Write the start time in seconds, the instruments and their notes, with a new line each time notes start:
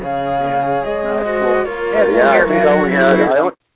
0.00 cello C#3 G#4, horn C#5, flute F5
0.84 cello G#3, flute D#5
1.24 cello F#4, horn C5
1.64 cello A#3 F4, horn A#4, flute C#5
2.05 cello G#3
2.46 cello F#3 F#4
2.89 cello E4, horn G#4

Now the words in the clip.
yeah, no, that's cool. Yeah, yeah I think I only had I only,